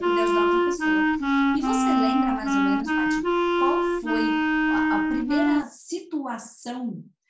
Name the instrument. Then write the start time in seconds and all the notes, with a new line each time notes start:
clarinet
0.00 F4
0.78 D#4
1.18 C#4
1.59 C4
2.42 C#4
2.84 D#4
3.22 F4
4.02 D#4
5.25 D4